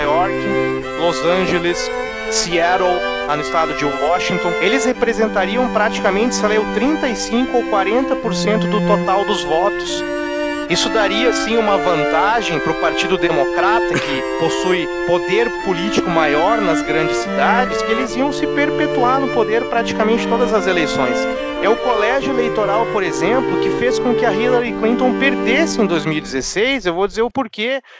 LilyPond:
<<
  \new Staff \with { instrumentName = "violin" } { \time 4/4 \tempo 4 = 73 c''4 e''4 fis''4 g''4 | e''4 f''4 g''2~ | g''2 a''2 | ais''4 a''8 g''8 f''4 g''4 |
a''4 ais''4 a''4. g''8 | f''4 e''4 d''2~ | d''8 dis''8 f''4 d''4 c''4 | ais'4 a'4 g'2 | }
  \new Staff \with { instrumentName = "violin" } { \time 4/4 g'4 c''2 d''4 | c''2 b'2~ | b'4 c''2. | d''4 e''4 d''4 c''4~ |
c''2. e''4~ | e''8 d''4 cis''8 a'2 | ais'4 c''4~ c''16 f'16 ais'8 g'8 fis'8 | g'4. fis'8 d'2 | }
  \new Staff \with { instrumentName = "viola" } { \time 4/4 e'4 g'4 a'4 g'4~ | g'4 a'4 d'2~ | d'4 e'4 f'2~ | f'4 e'4 a'4 g'4 |
f'4 g'4 f'4 e'4 | d'8 f'8 ais'8 a'16 g'16 f'2 | d'4 c'4 d'8 g'8 dis'4 | e'4 a8 d'8 ais2 | }
  \new Staff \with { instrumentName = "cello" } { \time 4/4 c4 c'4 b8 a8 b4 | c'4 a4 g2~ | g4 c'4 f4 f'4 | d'4 cis'4 d'4 e'4 |
f'4 e'4 f'4 cis'4 | d'8 ais8 g8 a8 d2 | g4 a4 ais4 dis4 | cis4 d4 g2 | }
>>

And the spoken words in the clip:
York, Los Angeles, Seattle, lá no estado de Washington, eles representariam praticamente, sei lá, o 35 ou 40% do total dos votos. Isso daria, sim, uma vantagem para o Partido Democrata, que possui poder político maior nas grandes cidades, que eles iam se perpetuar no poder praticamente todas as eleições. É o colégio eleitoral, por exemplo, que fez com que a Hillary Clinton perdesse em 2016. Eu vou dizer o porquê.